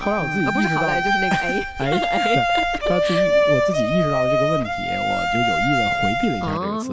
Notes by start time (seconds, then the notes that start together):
0.00 G5
1.85 F5
2.80 D5
3.73 D#5
4.64 F5